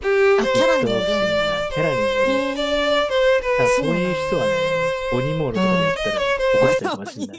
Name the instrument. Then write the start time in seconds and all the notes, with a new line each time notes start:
violin
0.02 G4
0.42 C5
0.86 D5
1.70 C5
2.56 D5
3.09 C5
3.41 B4
3.82 C5
5.54 C#5
5.96 D#5
6.17 C#5
6.38 C5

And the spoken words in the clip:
あ、キャラによるんだ。キャラによる。へえ。ただそういう人はね鬼モードとかでやったら怒っちゃうかもしれない。